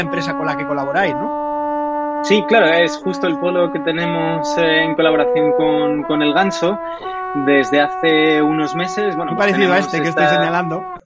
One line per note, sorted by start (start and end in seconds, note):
0.00 1.00 C#4
1.02 3.00 D4
3.00 3.99 C#4
3.99 4.98 D4
4.98 5.98 B3
6.00 7.00 E4
7.03 11.00 F#4